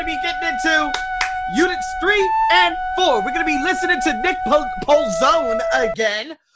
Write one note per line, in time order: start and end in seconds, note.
0.00 2.16 F#5
2.17 2.68 A5
2.68 4.84 F#5
4.86 5.94 E5